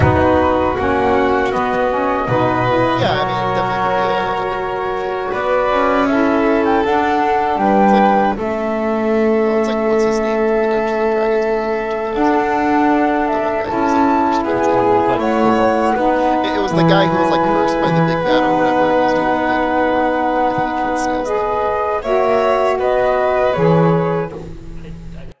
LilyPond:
<<
  \new Staff \with { instrumentName = "flute" } { \time 4/4 \tempo 4 = 79 b'4 fis''4 dis''2 | cis''2. d''4 | e''8. g''16 fis''4 g''4 e''4~ | e''1 |
fis''4. e''8 a''4 gis''4 | fis''2 gis''2 | fis''1 | dis''4 e''4 dis''4 cis''4 | }
  \new Staff \with { instrumentName = "violin" } { \time 4/4 fis'2. b'4 | ais'2. b'4 | a'2 b'4 a'4~ | a'1~ |
a'2. gis'4 | cis''4 b'2.~ | b'1~ | b'4 cis''4 b'2 | }
  \new Staff \with { instrumentName = "saxophone" } { \time 4/4 dis'4 cis'4 b8 cis'8 dis'8 e'8 | fis'1 | e'4 d'2 cis'4~ | cis'1 |
d'2 e'2~ | e'4 dis'4 e'2 | dis'1 | gis'4 fis'2 gis'4 | }
  \new Staff \with { instrumentName = "double bass" } { \time 4/4 b4 ais4 b4 b,4 | fis2. b8 cis'8~ | cis'4 d'4 g4 a4~ | a1 |
d'2 cis'4 b4 | a4 b4 e8 fis8 gis8 e8 | b1~ | b4 ais4 b4 e4 | }
>>